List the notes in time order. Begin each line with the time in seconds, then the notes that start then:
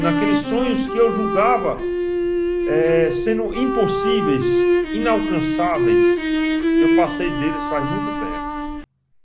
0.00 D4
0.43 C4
0.87 G4
1.78 F4
3.53 G4
4.40 F4
4.83 D#4
5.75 F4
6.17 D#4
6.62 E4
7.05 D4